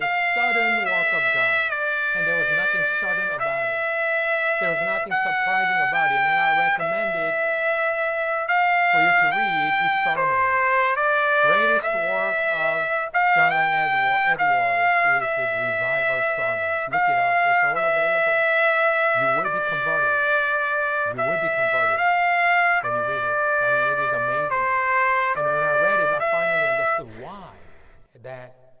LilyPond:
\new Staff \with { instrumentName = "trumpet" } { \time 4/4 \tempo 4 = 71 f''4 e''4 d''2 | e''2 fis''4 g''4 | e''2 f''4 g''4 | c''4 d''4 e''4. f''8 |
g''4 f''4 e''2 | f''4 e''2 d''4~ | d''4 e''4 f''4 d''4~ | d''4 c''4 d''4 e''4 | }